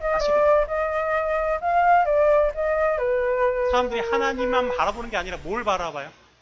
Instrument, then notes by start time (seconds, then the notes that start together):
flute
0.00 D#5
0.20 D5
0.67 D#5
1.60 F5
2.05 D5
2.54 D#5
2.98 B4
3.89 A#4
4.36 B4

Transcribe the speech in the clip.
사실은. 사람들이 하나님만 바라보는 게 아니라 뭘 바라봐요?